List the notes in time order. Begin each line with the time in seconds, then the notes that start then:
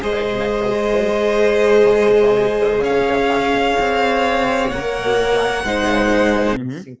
0.00 G#3 G#4 C5 D#5
2.81 C#4 C#5 F5
3.79 C4
4.69 A#3 A#4 F#5
5.64 G#3 D#4 C5